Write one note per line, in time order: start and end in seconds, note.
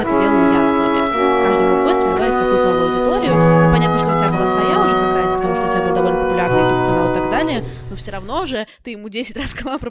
0.00 1.07 E4
0.00 1.12 G#4
0.00 2.20 E5
0.06 1.11 C#4
1.11 2.18 A#3
1.11 2.19 C#4
1.11 3.25 F#4
2.19 3.26 B3
2.19 5.40 B3
2.19 3.25 D#5
3.25 4.33 E3
3.25 4.32 G#4
3.25 3.78 C#5
3.78 4.05 D#5
4.07 4.31 E5
4.31 6.47 F#3
4.31 7.55 F#4
4.31 5.38 D#5
5.39 6.47 A#3
5.39 5.93 C#5
5.94 7.55 B4
6.47 7.54 B2
6.47 7.54 D#4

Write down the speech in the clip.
это делаю я, например каждый мой гость вливает какую-то новую аудиторию. Ну, понятно, что у тебя была своя уже какая-то, потому что у тебя был довольно популярный YouTube-канал и так далее, но все равно же ты ему 10 раз сказала про